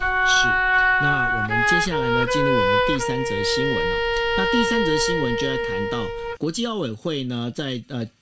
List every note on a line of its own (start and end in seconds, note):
0.00 1.49 F#4
1.49 1.86 G#4
1.91 2.26 A#4
2.26 2.98 B4
2.98 6.36 A#4